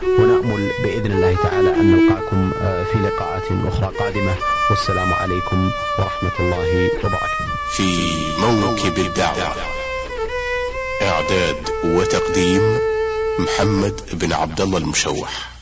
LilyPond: \new Staff \with { instrumentName = "viola" } { \time 4/4 \tempo 4 = 137 fis'4 b'4. a'8 gis'8 fis'8 | e'4 a'2.~ | a'4 ais'8 c''8 d''4 dis''4 | d''2~ d''8 c''8 ais'4 |
dis''4 d''2.~ | d''2 c''4 b'16 a'16 b'8~ | b'8 c''2 a'4.~ | a'1 | }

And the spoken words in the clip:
ونأمل بإذن الله تعالى أن نلقاكم آه، في لقاءات أخرى قادمة والسلام عليكم ورحمة الله وبركاته. في موكب الدعوة. إعداد وتقديم محمد بن عبد الله المشوح.